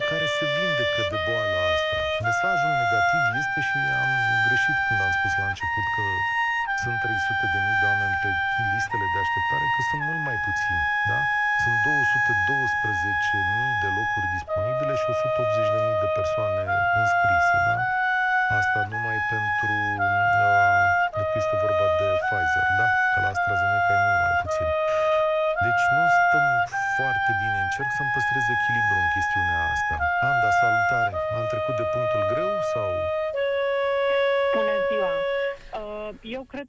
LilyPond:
\new Staff \with { instrumentName = "clarinet" } { \time 4/4 \tempo 4 = 54 d''4 dis''4 f''4 g''4~ | g''4 ais''4 g''2 | ais''4 gis''2.~ | gis''4 dis''2 f''4 |
fis''4 gis''4 f''4 dis''4 | fis''4 f''4 dis''4 f''4 | g''4 gis''2 f''4 | dis''2 cis''2 | }